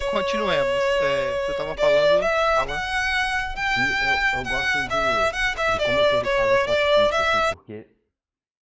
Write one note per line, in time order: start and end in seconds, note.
0.00 1.77 C#5
1.77 2.21 D5
2.21 2.66 E5
2.67 3.55 F#5
3.55 4.43 G5
4.43 4.88 F#5
4.90 5.33 E5
5.33 5.55 F#5
5.57 5.78 E5
5.78 6.23 D5
6.23 6.67 C#5
6.67 7.11 D5
7.11 7.54 E5